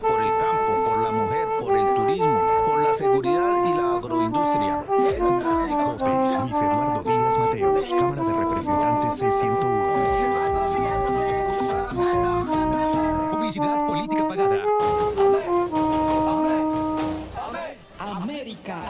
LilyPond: \new Staff \with { instrumentName = "saxophone" } { \time 4/4 \tempo 4 = 111 a'2. g'4 | a'4. g'8 f'4. e'8 | d'4 g'8 f'8 e'8 d'8 c'4 | d'4 a'4 g'8 f'8 e'4 |
d'4 g'2.~ | g'2 f'4 dis'4~ | dis'4 d'4 dis'8 g'8 gis'4 | g'8 f'8 dis'2. | }